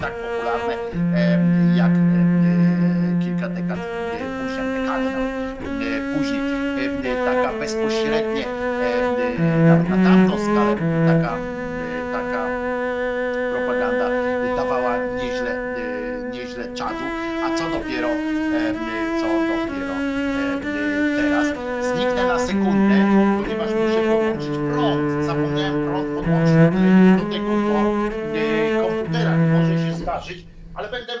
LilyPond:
\new Staff \with { instrumentName = "cello" } { \time 4/4 \tempo 4 = 64 ais4 f2. | ais8 c'4. cis'4. b8 | a4 b4 e8 fis8 gis8 e8 | b1~ |
b2 e'4 dis'4 | e'4 cis'4 d'4 b4 | g4 a4 d2 | e8 fis8 gis4 a4 e4 | }